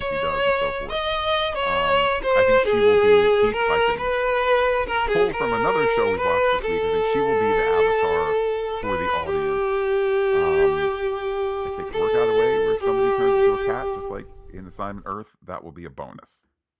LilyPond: \new Staff \with { instrumentName = "violin" } { \time 4/4 \tempo 4 = 136 cis''2 dis''4. cis''8~ | cis''4 c''4 gis'2 | ais'4 b'2 ais'8 gis'8 | ais'2 b'4 a'4~ |
a'1 | b'4 g'2.~ | g'2. a'4~ | a'4 g'2. | }